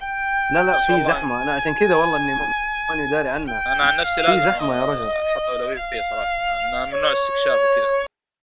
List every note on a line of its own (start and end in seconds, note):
0.00 1.14 G5
1.14 3.45 G#5
3.46 4.03 G5
4.03 4.59 F5
4.59 5.75 D#5
5.76 6.91 F5
6.92 8.07 C#5